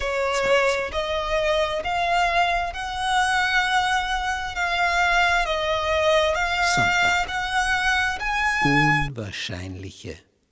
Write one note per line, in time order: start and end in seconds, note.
0.00 0.91 C#5
0.91 1.82 D#5
1.83 2.73 F5
2.73 4.55 F#5
4.55 5.45 F5
5.45 6.34 D#5
6.34 7.25 F5
7.28 8.19 F#5
8.19 9.08 G#5